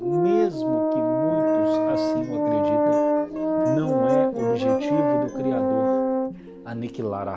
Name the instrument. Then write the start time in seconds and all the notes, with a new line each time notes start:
horn
0.00 F4
0.51 D#4
2.27 D4
3.30 D#4
3.81 C4
4.32 A#3
4.57 C4
4.79 D4
5.32 C4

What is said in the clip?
mesmo que muitos assim o acreditem, não é objetivo do Criador aniquilar a